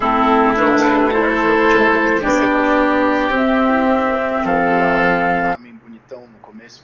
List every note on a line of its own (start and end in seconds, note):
0.00 2.20 A3
0.00 0.56 C4
0.00 1.10 E4
0.00 0.55 A4
0.56 1.11 D4
0.56 1.12 B4
1.11 2.21 E4
1.11 2.21 A4
1.11 2.21 C5
2.21 3.28 B3
2.21 3.32 D4
2.21 4.43 G4
2.21 3.32 D5
3.28 4.39 C4
3.28 5.55 C4
3.36 4.46 E5
4.44 5.55 F3
4.44 5.55 A4
4.44 5.55 F5